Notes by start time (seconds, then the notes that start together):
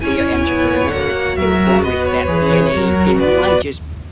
0.00 C#4 E4 C#5 G#5
0.46 B3
0.90 A#3 F#4 F#5
1.36 F#3 A#4 E5
1.83 B3 B4 D#5
2.04 C#5
2.27 E3 G#4
2.73 F#3 F#4 A#4
3.18 B3 B4 D5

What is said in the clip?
they are entrepreneur they were born with that dna they might just